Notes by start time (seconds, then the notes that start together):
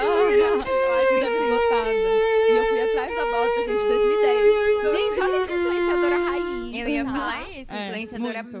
0.00 G#4
0.64 C5
1.23 A#4
1.84 A4
3.08 A#4
3.67 G#4
5.17 F#4
5.48 F4